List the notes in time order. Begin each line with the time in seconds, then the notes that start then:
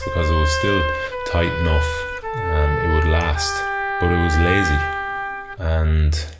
0.00 C5
1.10 B4
2.22 A4
3.33 G4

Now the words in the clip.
because it was still tight enough. Um, it would last, but it was lazy, and